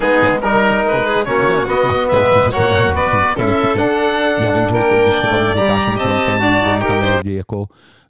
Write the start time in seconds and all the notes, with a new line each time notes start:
0.00 G#3 B3 D#4 G#4
0.41 G3 D#4 A#4
0.84 G#3 B4
1.06 G#4
1.25 A#3 C#4 F#4 C#5
1.67 B3 D#5
2.08 G#3 B4 E5
2.51 A#3 F#4 C#5 F#5
2.94 B3 B4 D5
3.35 C#4 E4 A4 E5
3.76 D4 F#5
4.71 A#3 A#4 G5
5.13 D5
5.24 A3
5.56 G3 G4 A#5
5.96 C4 D#5 A5
6.39 D4 F#4 D5
6.61 D#4
6.80 G4 A#4 G5
7.01 C5